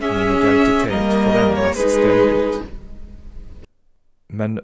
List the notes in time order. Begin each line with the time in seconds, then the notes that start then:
0.00 C#4 G#4 E5
0.89 G3 A#3 A#4 D#5
1.55 C#5
1.73 G#3 D#4 G#4 B4